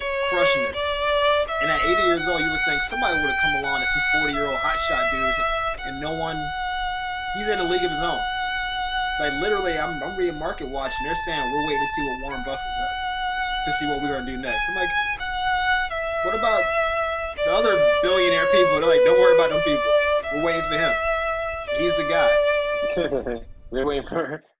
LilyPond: \new Staff \with { instrumentName = "violin" } { \time 4/4 \tempo 4 = 83 cis''4 d''4 e''4 fis''4 | g''4 fis''4 e''2 | fis''1~ | fis''2. a''4~ |
a''4 fis''2. | gis''4 fis''4 e''2 | d''4 cis''4 b'4 d''4 | e''2 d''2 | }